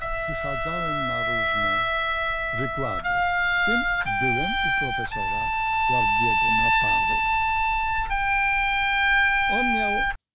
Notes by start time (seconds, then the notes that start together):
0.00 E5
3.03 F5
4.05 G5
5.10 A5
8.09 G5